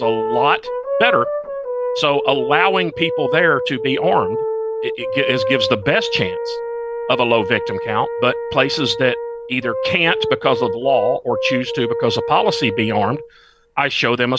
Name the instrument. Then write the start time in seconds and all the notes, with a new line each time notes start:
horn
0.00 A4
0.64 B4
0.84 C#5
1.23 D5
1.44 C#5
1.64 B4
2.09 A4
2.91 B4
3.74 A4
4.99 C5
5.82 A#4
9.61 C5
10.03 A4
10.40 A#4
10.81 B4
11.27 C5
11.65 A#4